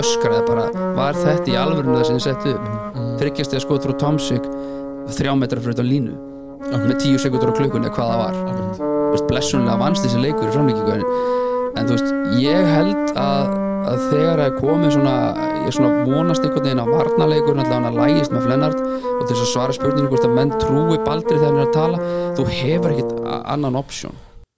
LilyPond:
\new Staff \with { instrumentName = "bassoon" } { \time 4/4 \tempo 4 = 82 ais4 fis8 f8 fis8 dis8 gis4 | cis1~ | cis4 cis'4 a8 gis8 fis4 | d4 g4 a4 b4 |
cis'4 d'4 g4 c'4 | d'4 dis'8 d'8 c'4 ais4 | dis'8 d'8 c'4 b4 c'8 ais8 | a4 ais4 f4 ais,4 | }